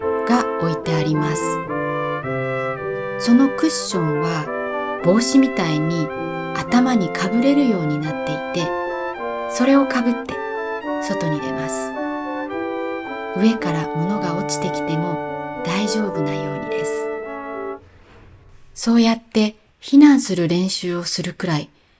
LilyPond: <<
  \new Staff \with { instrumentName = "trumpet" } { \time 4/4 \tempo 4 = 108 a'4. b'8 c''4 d''4 | e''4 d''2 c''4 | d''4 e''2 g''4 | f''2~ f''8 g''4 a''8~ |
a''8 g''2 a''4 ais''8~ | ais''8 a''2 g''4.~ | g''8 fis''2.~ fis''8~ | fis''4 e''2. | }
  \new Staff \with { instrumentName = "horn" } { \time 4/4 e'2 a'4 b'4 | c''4 b'2 a'4 | g'1 | a'2~ a'8 c''4.~ |
c''8 d''4 c''8 ais'8 a'4 d''8~ | d''8 e''4 d''8 c''8 b'4 a'8~ | a'1 | b'2 a'4. g'8 | }
  \new Staff \with { instrumentName = "trombone" } { \time 4/4 c'4. b8 a8 c'8 f'4 | g'2. e'8 f'8 | e'8 d'8 c'2.~ | c'2~ c'8 e'4 f'8 |
e'8 f'4 e'4 g'8 e'8 fis'8 | g'4. fis'4 g'4 e'8~ | e'8 d'2.~ d'8~ | d'2. cis'4 | }
  \new Staff \with { instrumentName = "tuba" } { \time 4/4 a4. g8 f8 e8 d4 | c4 g2 a4 | b4 c'2 e4 | f2~ f8 c'4 f'8~ |
f'8 ais4 c'4 cis'4 d'8~ | d'8 c'4 d'4 e'4 cis'8~ | cis'8 d'4 d4 d'4 cis'8 | b8 a8 g4 a2 | }
>>